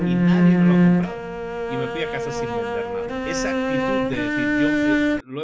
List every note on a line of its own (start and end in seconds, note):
0.00 1.03 F3
1.03 3.09 A#3
3.09 4.12 C4
4.15 5.18 D4